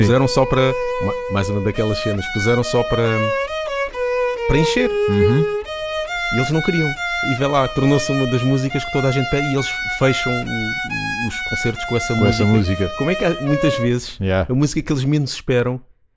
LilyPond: \new Staff \with { instrumentName = "violin" } { \time 4/4 \tempo 4 = 138 b'1 | dis''4 fis''4 dis''4 cis''4 | dis''8 cis''8 b'4 ais'4 gis'4~ | gis'4 dis''4 f''4 fis''4 |
f''4 dis''2. | f''2 fis''4 f''4 | fis''4 gis''4 fis''4 f''4~ | f''4 dis''2 cis''4 | }